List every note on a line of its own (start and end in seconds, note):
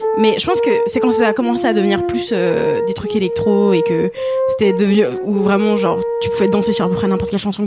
0.00 0.44 A4
0.46 0.92 A#4
0.92 1.38 A4
1.40 2.28 F4
2.28 2.97 A#4
3.00 3.21 G#4
3.21 4.13 A#4
4.14 4.60 C5
4.60 4.83 A#4
4.86 5.05 G#4
5.05 5.28 F#4
5.31 5.53 G#4
5.53 7.37 A#4